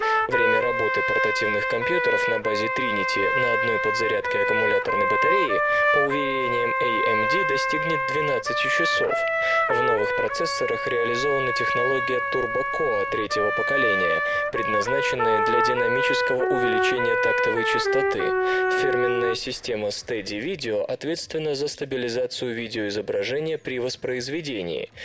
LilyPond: \new Staff \with { instrumentName = "trumpet" } { \time 4/4 \tempo 4 = 99 a'8 b'8 c''2 b'4 | c''2. b'4 | c''4 d''4 c''2~ | c''2 d''4 e''4 |
a'8 b'8 cis''2.~ | cis''2 d''2 | cis''8 b'8 a'4 b'4 fis'4 | b'4 a'8 g'8 fis'2 | }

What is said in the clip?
Время работы портативных компьютеров на базе Trinity на одной подзарядке аккумуляторной батареи, по уверениям AMD, достигнет 12 часов. В новых процессорах реализована технология Turbo третьего поколения, предназначенная для динамического увеличения тактовой частоты. Фирменная система Steady Video ответственна за стабилизацию видеоизображения при воспроизведении.